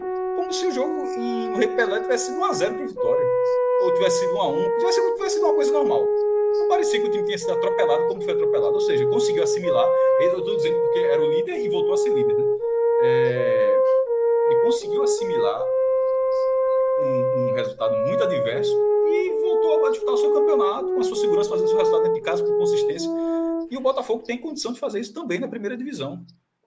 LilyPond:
\new Staff \with { instrumentName = "horn" } { \time 4/4 \tempo 4 = 81 fis'1 | b'2 ais'4 gis'4~ | gis'2 ais'4 gis'4~ | gis'4 c''4 ais'4. gis'8~ |
gis'4 ais'4 c''4 ais'4 | gis'8 ais'8 c''2. | cis''4 gis'4 a'4 gis'4 | fis'8 gis'8 a'4 gis'4 e'4 | }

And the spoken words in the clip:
como se o jogo em, no Repelé tivesse sido 1x0 para o Vitória. Ou tivesse sido 1x1, tivesse, tivesse sido uma coisa normal. Não parecia que o time tinha sido atropelado como foi atropelado, ou seja, conseguiu assimilar. Eu estou dizendo porque era o líder e voltou a ser líder, né? É, ele conseguiu assimilar um, um resultado muito adverso e voltou a disputar o seu campeonato com a sua segurança, fazendo seu resultado dentro de casa com consistência. E o Botafogo tem condição de fazer isso também na primeira divisão.